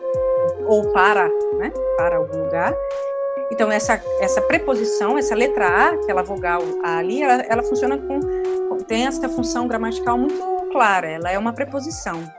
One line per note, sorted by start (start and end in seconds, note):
0.00 0.54 C5
0.54 1.69 G#4
1.70 2.27 C5
2.27 3.98 C#5
4.01 4.56 C5
4.56 6.27 G#4
6.29 7.43 F#4
7.44 7.98 G#4
7.98 8.84 F#4
8.87 9.72 E4
9.72 10.87 F#4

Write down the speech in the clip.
ou para, né? Para algum lugar. Então, essa, essa preposição, essa letra A, aquela vogal A ali, ela, ela funciona com. tem essa função gramatical muito clara, ela é uma preposição.